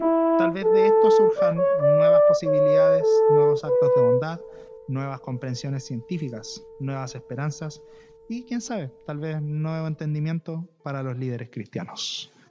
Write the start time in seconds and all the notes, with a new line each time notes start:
0.00 E4
0.61 A4
1.36 D5
1.55 C#5
1.79 D5
2.42 C#5
2.99 A4
3.65 B4
4.25 A4